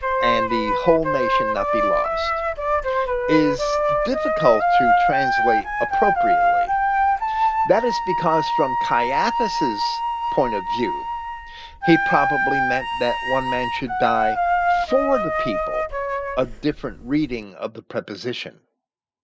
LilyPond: \new Staff \with { instrumentName = "flute" } { \time 4/4 \tempo 4 = 117 c''4 b'4 c''4 d''4 | e''4 d''8 c''8 b'4 d''4 | dis''4 f''4 g''4 gis''8 g''8 | f''4 g''4 a''4 ais''4~ |
ais''1~ | ais''2. g''4~ | g''4 ais''2 fis''4 | f''4 dis''2 cis''4 | }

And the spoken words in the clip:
and the whole nation not be lost, is difficult to translate appropriately. That is because, from Caiaphas's point of view, he probably meant that one man should die for the people a different reading of the preposition,